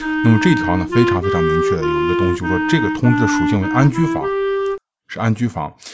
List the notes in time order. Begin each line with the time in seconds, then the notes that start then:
0.00 D#4
0.89 F4
1.20 G4
1.78 F4
2.39 D#4
2.99 D4
3.58 D#4
3.91 E4
4.20 G4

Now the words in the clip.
那么这一条呢，非常非常明确，有一个东西就是说，这个通知的属性为安居房，是安居房，